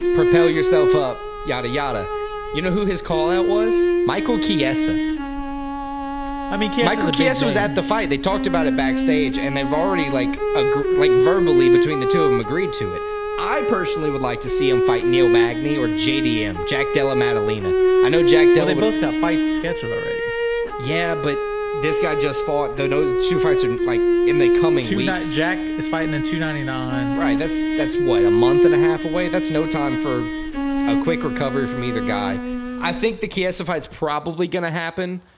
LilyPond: \new Staff \with { instrumentName = "viola" } { \time 4/4 \tempo 4 = 58 f'8 fis'8 gis'2 f'4 | dis'4 cis'2. | c'4 cis'4 gis'8 fis'8 f'8 g'8 | gis'2 fis'8 f'8 dis'4 |
gis'4 fis'8 f'8 dis'4 ais'4 | gis'2 fis'4 f'4 | dis'2 cis'8 dis'8 f'4 | dis'4. cis'8 b2 | }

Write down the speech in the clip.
Propel yourself up, yada yada. You know who his call out was? Michael Chiesa. I mean, Chiesa Michael Chiesa was at the fight. They talked about it backstage, and they've already like like verbally between the two of them agreed to it. I personally would like to see him fight Neil Magny or JDM, Jack Della Maddalena. I know Jack Well, they would- both got fights scheduled already. yeah, but this guy just fought. The those two fights are like in the coming Two ni- weeks. Jack is fighting in two ninety nine. Right. That's that's what a month and a half away. That's no time for a quick recovery from either guy. I think the Chiesa fight's probably going to happen